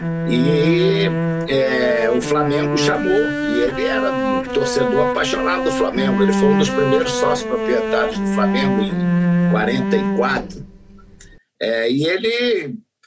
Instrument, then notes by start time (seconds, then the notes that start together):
cello
0.00 E3
1.47 A3
2.23 D3
2.95 D4
3.70 C4
4.45 B3
5.16 C4
5.95 G3
6.66 C4
7.02 B3
7.38 A3
8.14 G3
8.90 F3
9.62 G3